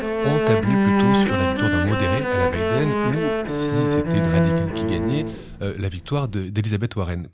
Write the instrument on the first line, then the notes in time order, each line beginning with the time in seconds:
cello
0.00 A3
0.63 G3
1.28 C4
1.56 D4
1.90 C4
2.21 B3
2.53 A3
2.82 G#3
3.14 A3
3.47 D3
4.05 E3
4.71 A2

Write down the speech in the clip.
on tablait plutôt sur la victoire d'un modéré à la Biden ou, si c'était une radicale qui gagnait, euh, la victoire d'Elizabeth Warren.